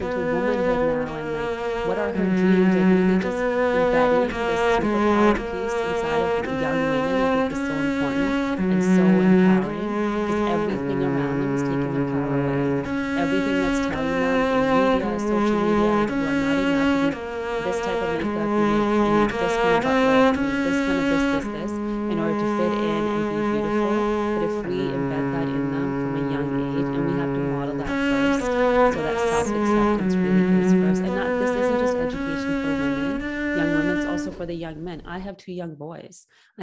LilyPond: \new Staff \with { instrumentName = "cello" } { \time 4/4 \tempo 4 = 56 b4 ais4 fis4 b4 | ais8 gis8 ais4 c'4 cis'4 | fis4 gis4 cis2 | cis'4 c'4 gis4 cis'4 |
ais4 gis4 ais8 c'8 cis'4 | gis2. cis4~ | cis2 cis'8 b8 ais8 gis8 | fis4 b4 cis'4 d'4 | }